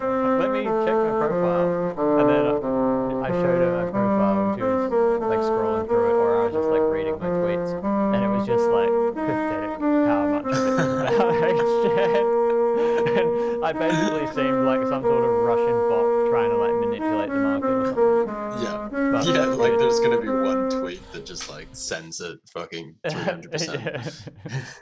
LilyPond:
\new Staff \with { instrumentName = "bassoon" } { \time 4/4 \tempo 4 = 92 c'4 a4 f4 d4 | c4 f4 g4 c'8 ais8 | a4 ais4 dis4 f4 | g4 ais4 dis'4 d'4 |
c'4 ais2.~ | ais4 dis'4 c'4 ais4~ | ais2 dis'8 cis'8 c'8 ais8 | gis4 cis'8 c'8 ais4 c'4 | }